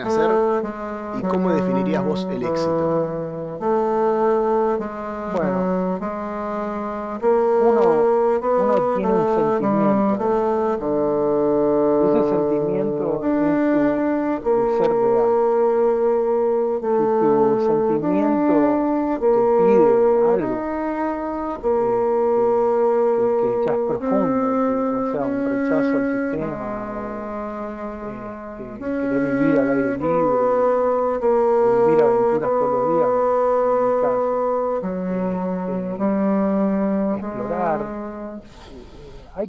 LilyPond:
\new Staff \with { instrumentName = "bassoon" } { \time 4/4 \tempo 4 = 50 a8 gis8 fis4 e4 a4 | gis8 fis8 gis4 ais4 b8 a8 | g8 a8 d2 d'4 | ais2 a4 d'4 |
ais4 dis'4 ais2 | c'4 cis'4 gis2 | cis'4 b4 ais4 b4~ | b4 fis4 g4 gis4 | }